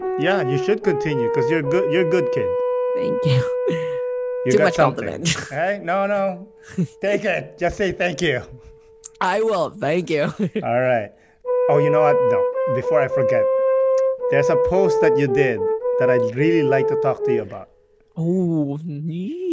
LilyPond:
\new Staff \with { instrumentName = "horn" } { \time 4/4 \tempo 4 = 110 fis'4. gis'8 ais'4 b'4~ | b'1~ | b'4~ b'16 a'2~ a'8.~ | a'1~ |
a'1~ | a'4 b'2 c''8 b'8 | c''2 b'4 a'4 | g'8 a'8 b'4 a'4. gis'8 | }